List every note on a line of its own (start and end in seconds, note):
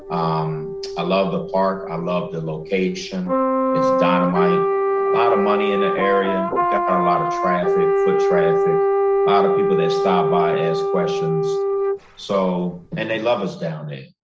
0.00 3.25 G4
3.25 4.34 C4
4.34 5.98 G4
6.00 6.24 F4
6.24 6.52 E4
6.55 7.62 F4
7.62 11.99 G4